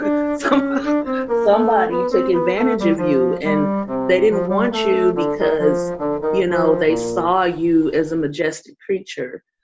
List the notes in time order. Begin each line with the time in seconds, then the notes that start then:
0.00 D4
0.39 C#4
0.84 D4
1.04 C4
1.28 A#3
1.50 A3
1.89 B3
2.10 C4
2.32 B3
2.56 A3
2.79 G3
2.96 F3
3.44 G3
3.86 C3
4.30 F3
4.48 G3
4.71 A3
5.14 D3
5.39 D#3
5.58 F3
5.98 D3
6.21 D#3
6.48 F3
6.86 A#2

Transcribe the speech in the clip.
somebody, somebody took advantage of you and they didn't want you because you know they saw you as a majestic creature.